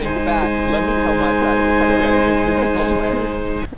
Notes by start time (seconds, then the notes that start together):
0.00 G#3 D#4 C5 G#5